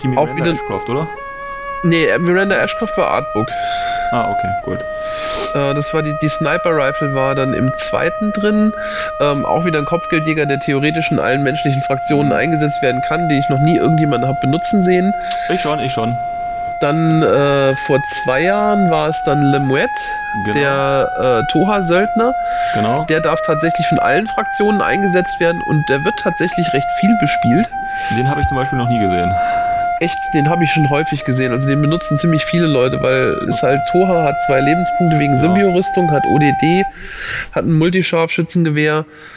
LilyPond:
\new Staff \with { instrumentName = "flute" } { \time 4/4 \tempo 4 = 52 gis'4 cis''4 dis''4 f''4 | dis''1~ | dis''4 f''2.~ | f''2. gis''4 |
f''8 fis''8 gis''4 fis''4 f''4 | dis''8 f''8 g''4 gis''4 f''4 | g''4 f''4 g''4 dis''4~ | dis''4 f''2 g''4 | }